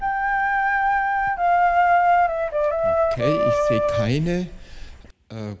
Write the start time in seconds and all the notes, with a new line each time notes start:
0.00 G5
1.36 F5
2.27 E5
2.51 D5
2.70 E5
3.18 D5